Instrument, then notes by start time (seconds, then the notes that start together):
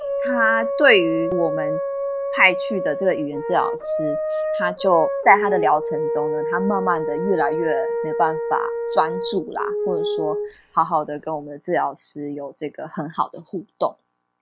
horn
0.00 C#5
3.32 A#4
3.80 D#5
4.77 C#5
5.23 G#4
5.72 A#4
9.55 G#4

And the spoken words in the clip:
他对于我们派去的这个语言治疗师，他就在他的疗程中呢，他慢慢的越来越没办法专注啦，或者说好好的跟我们的治疗师有这个很好的互动，